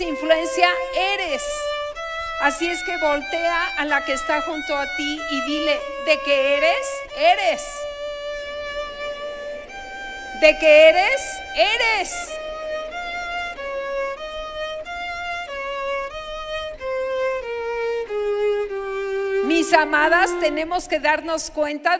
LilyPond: \new Staff \with { instrumentName = "violin" } { \time 4/4 \tempo 4 = 93 c''2 d''4 e''4 | fis''4 g''4 e''4 fis''4 | e''8 d''8 cis''2 d''4~ | d''2. g''4~ |
g''2~ g''8. f''16 dis''4 | f''4 cis''4 dis''4 f''4 | cis''4 dis''4 c''4 ais'4 | gis'4 g'2 f'4 | }